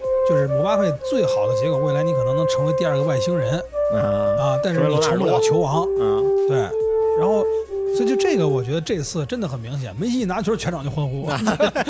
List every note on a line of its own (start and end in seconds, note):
0.00 0.47 C5
0.47 0.97 D5
1.00 3.72 C5
3.72 4.71 D5
4.73 4.93 C5
4.93 5.18 A#4
5.18 5.68 A4
5.71 6.68 G4
6.68 7.67 A4
7.68 8.68 G4